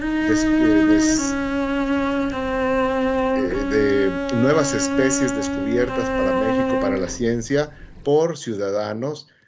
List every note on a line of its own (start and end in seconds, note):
0.00 1.17 D#4
1.17 2.32 C#4
2.32 3.49 C4
3.53 5.88 C#4
5.88 7.05 C4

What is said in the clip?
eh, eh, de, nuevas especies descubiertas para México, para la ciencia, por ciudadanos.